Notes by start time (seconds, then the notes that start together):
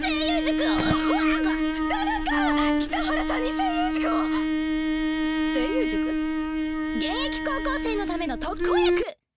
0.00 D#4
2.29 D4
2.90 D#4
8.59 F4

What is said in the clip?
塾を誰か北原さんに声優塾を声優塾？現役高校生のための特効薬！